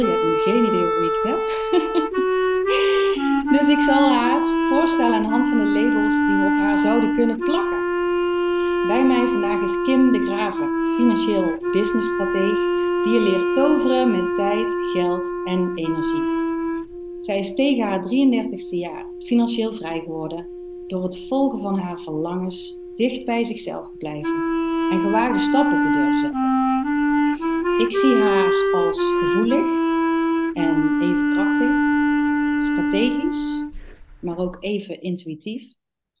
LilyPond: \new Staff \with { instrumentName = "clarinet" } { \time 4/4 \tempo 4 = 57 a'2 fis'8 g'8 cis'16 d'8. | e'4 d'2 f'4~ | f'2 e'4 f'4~ | f'2. e'4 |
f'1~ | f'2. e'4 | d'4 c'8 d'8 e'16 f'16 g'4 f'8 | e'4 d'2. | }